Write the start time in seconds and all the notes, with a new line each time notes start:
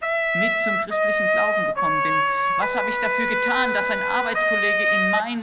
0.01 E5
0.90 D#5
1.75 C#5
2.61 B4
4.34 D#5